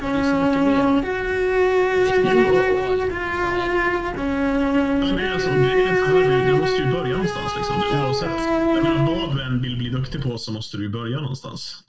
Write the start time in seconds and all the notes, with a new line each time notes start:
0.00 C#4
1.02 F#4
3.09 F4
4.16 C#4
5.17 F#4
7.21 G#4
8.24 E4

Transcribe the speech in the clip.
men det är så mycket mer. Mm. Det spel- virker så Jo. ouppnåelig, men Ja. så er det ikke det. är Nej, så nej, mycket- alltså, och grejen är så här, du, du måste ju börja någonstans. Liksom. Ja. Oavsett, jag menar, vad du än vill bli duktig på så måste du ju börja någonstans.